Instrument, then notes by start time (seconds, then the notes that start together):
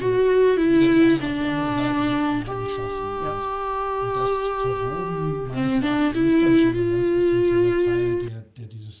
viola
0.00 F#4
0.56 E4
1.20 D4
2.46 G4
5.53 C4
5.82 D4
6.14 E4
6.73 F4